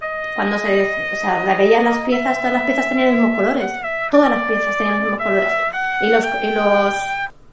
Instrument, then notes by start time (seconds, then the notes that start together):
trumpet
0.01 D#5
2.11 E5
3.60 F#5
3.83 E5
4.12 D5
5.18 E5
5.72 F#5
6.23 G5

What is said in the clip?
cuando se, o sea, le veían las piezas, todas las piezas tenían los mismos colores. Todas las piezas tenían los mismos colores. Y los, y los,